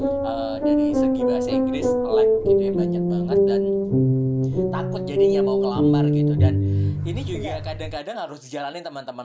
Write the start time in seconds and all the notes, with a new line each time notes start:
0.00 C#4
0.61 D4
0.93 C4
1.18 B3
1.49 C4
1.81 B3
2.10 A3
2.44 G3
2.74 F3
3.29 G3
3.91 C3
4.55 F#3
5.14 G3
5.75 D3
6.36 G2